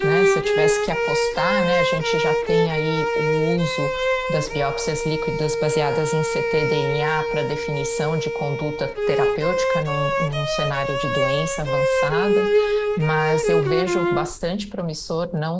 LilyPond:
\new Staff \with { instrumentName = "violin" } { \time 4/4 \tempo 4 = 134 g'4 gis'4 ais'4 c''4~ | c''8 ais'4 a'8 ais'2 | c''2 ais'2~ | ais'1~ |
ais'1 | gis'4 c''4 cis''4 dis''4 | cis''2 c''4 gis'4~ | gis'4 ais'4 gis'8 fis'8 f'4 | }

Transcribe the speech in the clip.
né, se eu tivesse que apostar, né, a gente já tem aí o uso das biópsias líquidas baseadas em ctDNA para definição de conduta terapêutica num, num, cenário de doença avançada, mas eu vejo bastante promissor não